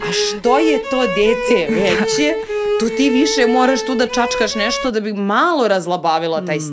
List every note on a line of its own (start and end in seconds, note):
0.00 0.39 G#4
0.43 0.83 A4
0.83 1.23 C#5
1.23 1.63 B4
1.64 2.46 A4
2.47 2.87 G#4
2.87 4.08 A4
4.08 4.48 B4
4.49 4.90 C#5